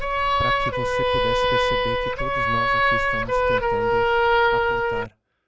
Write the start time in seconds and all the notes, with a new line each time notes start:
0.00 C#5
0.71 B4
2.17 C#5
3.27 B4
3.61 A#4